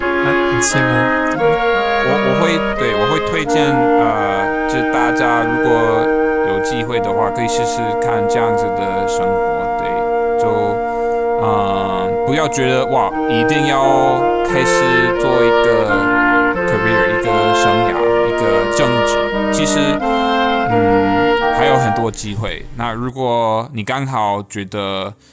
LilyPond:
<<
  \new Staff \with { instrumentName = "flute" } { \time 4/4 \tempo 4 = 87 cis''4 dis''4 f''4 dis''4~ | dis''4 f''4 g''2~ | g''2 f''2~ | f''1~ |
f''2. g''4 | f''4 c''4 d''4 ais'4 | c''4 f''4 d''8 dis''8 d''4 | dis''4 f''2 g''4 | }
  \new Staff \with { instrumentName = "oboe" } { \time 4/4 gis'2 cis''2 | c''4 ais'2.~ | ais'1~ | ais'1~ |
ais'1~ | ais'4 a'4 ais'4 f'4 | a'4 c''4 ais'2~ | ais'4 c''4 ais'2 | }
  \new Staff \with { instrumentName = "clarinet" } { \time 4/4 f'4 dis'4 ais'2 | gis'4 d'4 dis'2~ | dis'2 d'2~ | d'1~ |
d'2. dis'4 | f'2. d'4 | f'1 | dis'8 d'8 c'4 d'4 ais4 | }
  \new Staff \with { instrumentName = "bassoon" } { \time 4/4 cis'4 c'4 ais8 gis8 g4 | gis4 ais4 dis'2 | dis2 ais2~ | ais1~ |
ais2. dis4 | d8 dis8 f4 ais4 ais,4 | f4 a4 ais4 gis4 | g4 a4 ais4 dis4 | }
>>